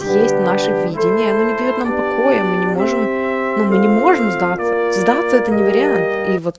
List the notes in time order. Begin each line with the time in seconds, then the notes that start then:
0.00 G3 D4 G4
0.06 B3
0.93 A3 E4 A4 C5
1.84 B3 D4 G4 D5
2.76 C4 E5
3.67 A3 F4 F5
4.57 A#3 D5
5.48 G3 G4 D#5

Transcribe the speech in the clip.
есть наше видение, оно не дает нам покоя, мы не можем ну, мы не можем сдаться. Сдаться это не вариант. И вот